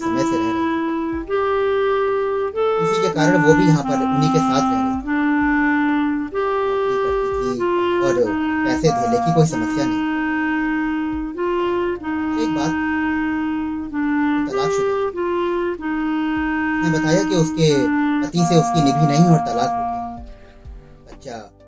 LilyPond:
\new Staff \with { instrumentName = "clarinet" } { \time 4/4 \tempo 4 = 95 e'2 g'2 | a'4 d'4 c'2 | d'2 g'2 | f'4 dis'4 ais4 dis'4~ |
dis'2 f'4 dis'4~ | dis'2 d'4 g'4 | f'4 dis'2. | d'4 ais2. | }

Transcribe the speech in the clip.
समय से रह रहे थे। इसी के कारण वो भी यहाँ पर उन्हीं के साथ रह रही थी। नौकरी करती थी और पैसे धेले की कोई समस्या नहीं थी। एक बात थी, वो तलाकशुदा थी। उसने बताया कि उसके पति से उसकी निभी नहीं और तलाक हो गया। बच्चा